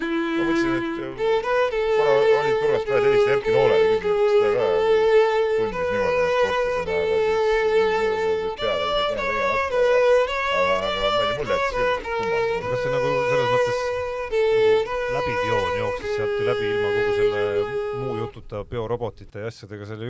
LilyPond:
\new Staff \with { instrumentName = "violin" } { \time 4/4 \tempo 4 = 105 e'2 a'8 b'8 a'4~ | a'4 gis'4 a'4 gis'4 | a'2 b'2 | a'2. d''4 |
cis''4 b'4 cis''4 d''4 | cis''8 b'8 ais'4 b'2~ | b'4 a'4 b'2 | gis'1 | }